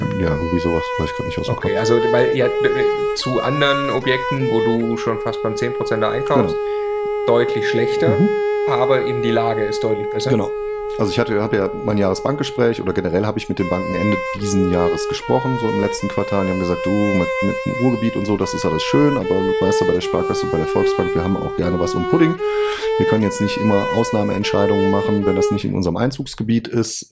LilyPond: \new Staff \with { instrumentName = "violin" } { \time 4/4 \tempo 4 = 75 b'2 a'4 gis'4 | cis''4 b'8 a'8 gis'2~ | gis'1~ | gis'1~ |
gis'4 c''4 gis'4 ais'4 | c''2. b'4 | a'4 g'2 fis'4 | gis'8 a'8 b'4. a'4 gis'8 | }